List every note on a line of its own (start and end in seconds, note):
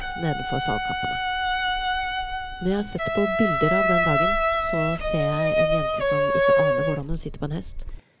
0.00 2.97 F#5
2.97 4.97 E5
5.00 6.00 D#5
6.00 7.00 C#5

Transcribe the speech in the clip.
nedenfor salkappene. Når jeg har sett på bilder av den dagen, så ser jeg en jente som ikke aner hvordan hun sitter på en hest,